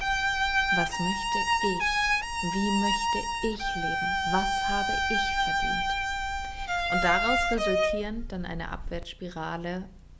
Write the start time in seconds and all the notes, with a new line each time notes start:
0.00 G5
0.91 A#5
1.80 G#5
2.21 A#5
3.59 G5
6.67 F5
7.57 D#5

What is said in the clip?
Was möchte ich? Wie möchte ich leben? Was habe ich verdient? Und daraus resultieren dann eine Abwärtsspirale